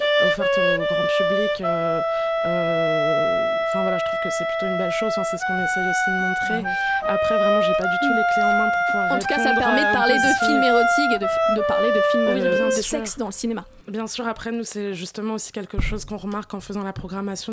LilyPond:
\new Staff \with { instrumentName = "clarinet" } { \time 4/4 \tempo 4 = 150 d''4 cis''4 d''2 | e''1~ | e''1~ | e''4. fis''2~ fis''8~ |
fis''8 g''4 dis''2 f''8~ | f''2. g''4 | gis''4 g''4 f''2 | e''4 d''2 c''4 | }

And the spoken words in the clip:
offerte au grand public. Euh, euh, enfin voilà, je trouve que c'est plutôt une belle chose. c'est ce qu'on essaye aussi de montrer. Mhm. Après, vraiment, j'ai pas du tout les clés en main pour pouvoir. En tout cas, ça permet de parler de films érotiques et de, de parler de films de sexe dans le cinéma. Bien sûr, après, nous, c'est justement aussi quelque chose qu'on remarque en faisant la programmation,